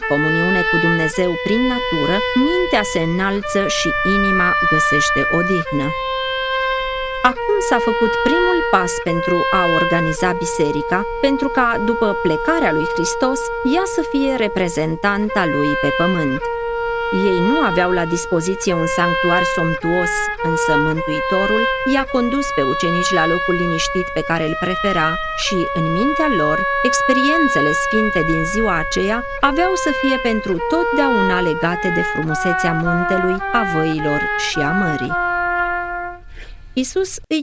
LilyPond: \new Staff \with { instrumentName = "oboe" } { \time 4/4 \tempo 4 = 53 a'4 b'2 d''4~ | d''4 c''4. ais'4. | c''4 ais'2.~ | ais'4. c''4 ais'4.~ |
ais'8 c''4 gis'8 ais'8 c''4 cis''8~ | cis''4. dis''4 cis''4.~ | cis''2 c''4 ais'4 | gis'8 fis'8 f'8 g'8 gis'8 fis'8 f'4 | }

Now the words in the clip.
comuniune cu Dumnezeu prin natură, mintea se înalță și inima găsește odihnă. Acum s-a făcut primul pas pentru a organiza biserica, pentru ca, după plecarea lui Hristos, ea să fie reprezentanta lui pe pământ. Ei nu aveau la dispoziție un sanctuar somtuos, însă Mântuitorul i-a condus pe ucenici la locul liniștit pe care îl prefera și, în mintea lor, experiențele sfinte din ziua aceea aveau să fie pentru totdeauna legate de frumusețea muntelui, a văilor și a mării. Isus îi